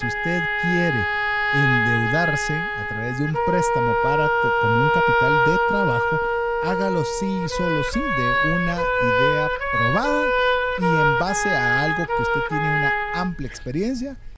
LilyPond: \new Staff \with { instrumentName = "oboe" } { \time 4/4 \tempo 4 = 144 gis'1~ | gis'1 | ais'1~ | ais'1~ |
ais'2 b'4 cis''4~ | cis''4 b'2 cis''4 | b'2 ais'4 gis'4~ | gis'4 ais'4 gis'2 | }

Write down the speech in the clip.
si usted quiere endeudarse a través de un préstamo para como un capital de trabajo, hágalo sí y solo sí de una idea probada y en base a algo que usted tiene una amplia experiencia